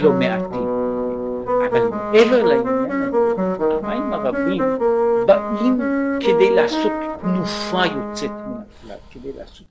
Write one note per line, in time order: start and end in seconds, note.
0.00 0.48 F#3
0.49 1.45 B2
1.45 1.69 B3
1.70 1.89 A#3
1.89 2.37 G#3
2.40 2.63 A#3
2.63 2.87 C4
2.87 3.11 C#4
3.11 3.35 A#3
3.36 3.57 F#3
3.57 3.81 D#3
3.81 4.29 G#3
4.31 4.55 C#4
4.58 4.78 C4
4.78 5.26 A#3
5.28 5.76 G#3
5.76 6.22 C#4
6.22 6.70 A#3
6.70 7.18 D#4
7.22 8.66 G#3